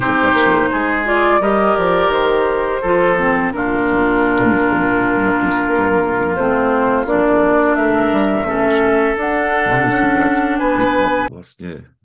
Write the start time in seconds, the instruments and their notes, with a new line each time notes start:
0.00 bassoon C4, clarinet D#4, oboe G4, flute C5
0.33 bassoon A#3
0.71 bassoon G#3, oboe G#4
1.05 clarinet F4, flute D5
1.39 bassoon G3, clarinet G4, oboe A#4, flute D#5
1.76 bassoon F3, flute D5
2.08 bassoon D#3, flute C5
2.81 bassoon F3, clarinet F4, oboe A4
3.17 clarinet C4
3.52 bassoon A#2, clarinet D4, oboe F4, flute A#4
5.66 bassoon A#3
6.35 bassoon A3, clarinet C4, flute C5
7.05 bassoon A#3, clarinet D4, flute D5
7.75 bassoon A3, oboe A#4, flute E5
8.12 bassoon G3
8.43 bassoon A3, clarinet C#4, oboe A4
9.16 bassoon D4, clarinet D4, flute F#5
9.89 bassoon C#4
10.58 bassoon B3, oboe B4, flute G#5